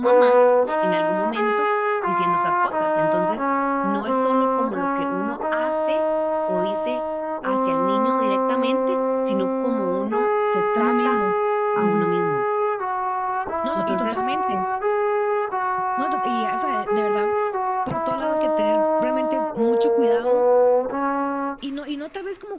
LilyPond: \new Staff \with { instrumentName = "trombone" } { \time 4/4 \tempo 4 = 89 b4 dis'4 gis'4 f'4 | dis'4 cis'4 c'4 cis'4 | dis'2. c'4~ | c'2. gis'4~ |
gis'2. fis'4 | e'4 fis'4 gis'4 fis'4~ | fis'4 gis'4 fis'8 e'8 dis'4~ | dis'4 ais4 b4 cis'4 | }